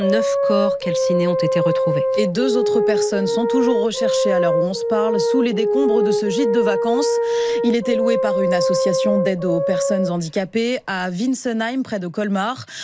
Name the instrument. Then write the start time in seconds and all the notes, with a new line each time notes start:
horn
0.00 C#5
0.80 C5
2.35 G#4
3.11 A#4
3.93 C5
4.71 A#4
5.49 G#4
6.22 A#4
7.80 C5
9.37 C#5